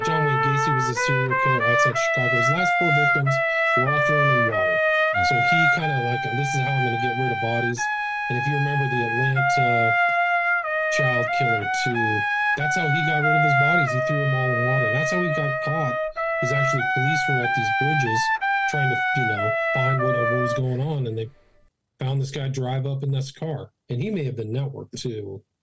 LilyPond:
\new Staff \with { instrumentName = "trumpet" } { \time 4/4 \tempo 4 = 93 a'4. b'8 c''8 d''8 e''4 | f''4 e''4 d''4 dis''4 | f''4 g''2. | gis''2~ gis''8 f''4.~ |
f''8 dis''4 f''8 fis''8 gis''4 fis''8~ | fis''8 f''4 dis''2~ dis''8~ | dis''4 e''4 fis''4 g''4 | a''8 g''8 fis''4 e''4 d''4 | }